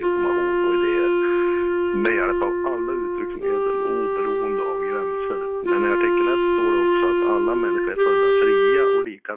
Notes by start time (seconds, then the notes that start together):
0.00 F4
3.39 G4
5.64 F4
7.95 G4